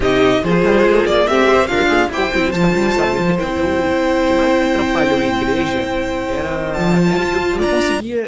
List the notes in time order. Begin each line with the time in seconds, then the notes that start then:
0.00 C3 D#4 G4 D#5
0.43 F3 F4 G#4 C5
0.63 G3
0.83 G#3
1.05 A#3 D5
1.27 C4 G4 E5
1.47 C5
1.66 D4 F4 A#4 F5
1.88 G#4
2.09 E4 G4 C5 G5
2.32 C4 E4
2.51 F3 F4 A5
2.75 G3
2.95 A3
3.18 F3
3.37 C4 E4 G5
6.73 F3 F4 A5
7.16 F4
7.58 D5 A#5
7.64 D4